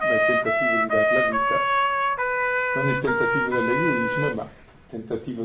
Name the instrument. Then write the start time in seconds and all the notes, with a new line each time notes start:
trumpet
0.00 D#5
0.45 E5
0.89 D#5
1.32 C#5
2.17 B4
3.06 A#4
3.50 B4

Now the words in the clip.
ma il tentativo di dar la vita, non il tentativo dell'egoismo, ma il tentativo